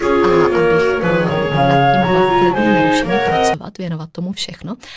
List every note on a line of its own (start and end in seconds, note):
0.00 0.24 C#4
0.00 0.75 F4
0.00 0.51 G#4
0.00 1.52 C#5
0.24 0.50 C4
0.50 1.01 A#3
0.50 1.01 A#4
0.76 1.01 F#4
1.01 1.27 F3
1.01 2.04 G#4
1.01 1.27 B4
1.28 1.52 D#3
1.28 2.54 C#5
1.52 2.03 C#3
1.52 2.02 F5
2.02 2.54 F#3
2.02 2.28 F#4
2.02 2.52 A#5
2.28 2.54 F4
2.52 3.02 G#3
2.52 3.05 C5
2.52 3.03 G#5
2.58 3.05 D#4
3.02 3.27 A#3
3.02 3.54 A#4
3.02 3.30 C#5
3.08 3.54 F#5
3.30 3.54 C4
3.30 3.54 D#5